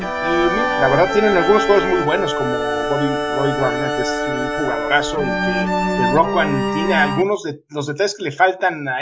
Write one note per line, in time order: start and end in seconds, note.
0.00 1.02 B3
0.00 0.52 E4
0.00 1.04 D5
0.00 2.06 G5
0.52 1.04 D4
1.02 2.06 C#4
1.02 2.08 E5
1.08 5.21 A4
2.06 5.17 D4
2.06 7.22 D5
2.06 5.17 F#5
5.17 6.20 F#3
5.17 6.22 D4
5.17 5.66 G5
5.66 6.18 A5
6.21 7.22 G3
6.21 7.22 G4
6.21 7.22 A#5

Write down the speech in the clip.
Y la verdad tienen algunos jugadores muy buenos como Bobby, Bobby Wagner, que es un jugadorazo y que el Rock One tiene algunos de los detalles que le faltan a